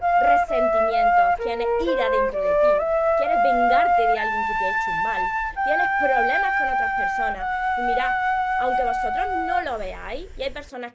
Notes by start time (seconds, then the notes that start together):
0.00 F5
0.47 E5
0.90 F5
1.38 A#4
1.85 C5
2.32 D5
2.78 E5
3.23 F5
4.15 A5
5.55 G5
7.37 F#5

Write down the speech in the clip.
resentimientos, tienes ira dentro de ti, quieres vengarte de alguien que te ha hecho un mal, tienes problemas con otras personas y mira, aunque vosotros no lo veáis y hay personas